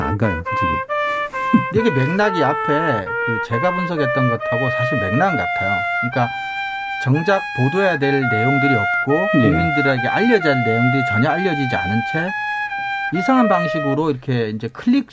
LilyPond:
\new Staff \with { instrumentName = "trumpet" } { \time 4/4 \tempo 4 = 137 a'8 b'8 c''4 d''4 c''4 | b'4 a'2 ais'4 | c''4 d''4 dis''2 | f''2 g''2~ |
g''16 gis''2 g''8 f''4~ f''16~ | f''8. dis''4 f''4 g''4 f''16~ | f''4.~ f''16 g''2~ g''16 | gis''4 g''4 f''8 dis''4. | }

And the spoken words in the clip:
안 가요, 솔직히. 이게 맥락이 앞에 그 제가 분석했던 것하고 사실 맥락 같아요. 그러니까 정작 보도해야 될 내용들이 없고 예. 국민들에게 알려져야 할 내용들이 전혀 알려지지 않은 채 이상한 방식으로 이렇게 이제 클릭